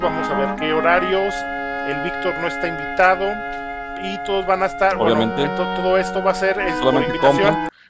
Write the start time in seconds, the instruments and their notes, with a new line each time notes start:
0.00 bassoon G#3, clarinet C4, oboe D#4, flute G#4
0.29 bassoon G3, clarinet A#3
0.56 bassoon G#3, clarinet C4, oboe G#4, flute D#5
1.12 bassoon C#3, clarinet C#4, flute F5
4.90 bassoon F#3, oboe A#4, flute F#5
6.56 bassoon B3, clarinet D#4, oboe B4
7.16 bassoon E3, clarinet E4, flute G#5
7.45 clarinet D#4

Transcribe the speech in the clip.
Vamos a ver qué horarios. El Víctor no está invitado. Y todos van a estar. bueno, Obviamente. eh, to- todo esto va a ser es, por Solamente invitación. compra.